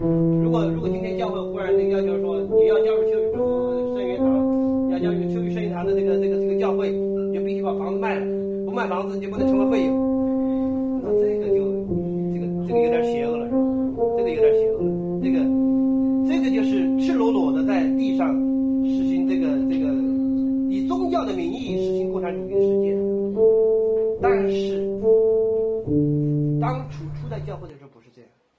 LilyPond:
\new Staff \with { instrumentName = "tuba" } { \time 4/4 \tempo 4 = 72 e4 fis4 g4 a4 | b4 c'4 f4 g4~ | g2.~ g16 c'8.~ | c'4~ c'16 gis8 g8 f4 ais8.~ |
ais16 c'8 ais8 a8 f8 c'4.~ c'16~ | c'1~ | c'2 fis4 g4 | a4 g4 a4 d4 | }